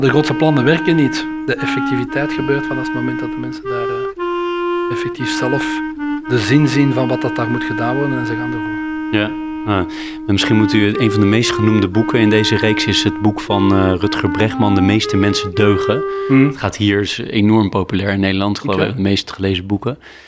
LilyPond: \new Staff \with { instrumentName = "clarinet" } { \time 4/4 \tempo 4 = 116 dis'2. cis'4 | dis'2. g'4 | f'2 dis'4. d'8 | dis'1~ |
dis'1 | d'4 g'4 f'4 dis'4~ | dis'2 f'4 dis'8 d'8 | c'4 gis'4 g'2 | }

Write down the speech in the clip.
De grootste plannen werken niet. De effectiviteit gebeurt vanaf het moment dat de mensen daar effectief zelf de zin zien van wat dat daar moet gedaan worden en ze gaan ervoor. Ja, ah, misschien moet u een van de meest genoemde boeken in deze reeks is het boek van uh, Rutger Bregman, De meeste mensen deugen. Mm. Het gaat hier is enorm populair in Nederland, geloof ik, de meest gelezen boeken.